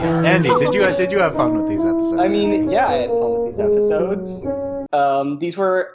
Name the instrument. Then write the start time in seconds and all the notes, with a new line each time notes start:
tuba
0.00 E3
0.45 B3
0.87 C#4
1.34 D#4
1.77 E4
2.43 D#4
2.65 C#4
2.88 B3
3.08 A#3
3.56 G#3
3.97 F#3
4.44 C#4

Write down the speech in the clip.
yeah. Andy, did you did you have fun with these episodes? I mean, Andy? yeah, I had fun with these episodes. Um, these were.